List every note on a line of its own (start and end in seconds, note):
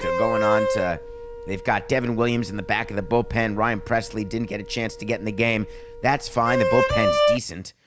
0.00 0.92 C5
0.92 6.45 A#4
6.45 6.89 C5
6.89 7.35 D5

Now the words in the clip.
They're going on to, they've got Devin Williams in the back of the bullpen. Ryan Pressly didn't get a chance to get in the game. That's fine. The bullpen's decent.